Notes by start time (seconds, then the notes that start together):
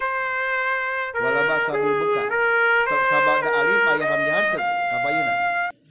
0.00 C5
1.14 A#4
1.72 G#4
2.30 A#4
2.86 C5
3.41 A#4
4.00 D#5
4.57 F5